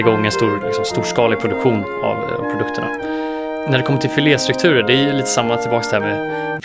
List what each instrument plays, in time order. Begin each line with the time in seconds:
0.00 tuba F3, trombone F4, horn A4, trumpet C5
0.31 tuba G3, horn A#4
0.59 tuba A3, horn C5, trumpet F5
0.89 tuba F3, trombone D#4, horn A4
1.18 tuba A#3, trombone C#4, horn A#4
1.48 tuba C4, trombone D#4
1.77 tuba C#4, trombone F4, horn G#4
2.10 horn A#4
2.39 tuba D4, trumpet G#5
2.98 tuba D#4, trombone D#4, trumpet G5
4.19 tuba C4, horn C5
4.80 tuba G#3, trumpet F5
5.41 tuba A#3, trombone D4, horn A#4
5.97 tuba D#3, trombone D#4, trumpet G5
6.29 trombone D4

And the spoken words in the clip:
igång en stor, liksom, storskalig produktion av, eh, av produkterna när det kommer till filéstrukturer, det är ju lite samma tillbaka till det här med, jag